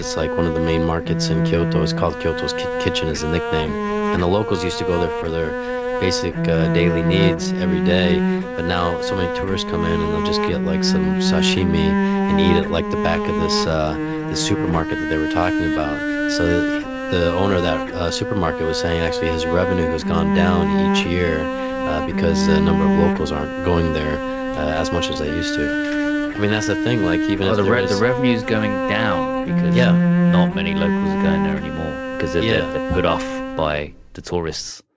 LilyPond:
\new Staff \with { instrumentName = "cello" } { \time 4/4 \tempo 4 = 57 b4 e4 b4 ais8 gis8 | ais4 b4 e4 fis4 | b4 gis4 fis4 g4 | gis4 dis4 dis'4 d'4 |
c'4 b2 g4 | c'4 g4 c'2 | d'4 dis'4 b4 c'4 | f4 g4 c'2 | }